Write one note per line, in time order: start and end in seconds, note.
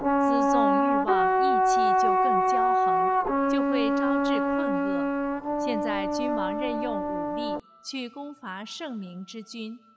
0.00 1.07 C#4
1.07 3.25 F#4
3.27 5.42 C#4
5.42 7.60 D4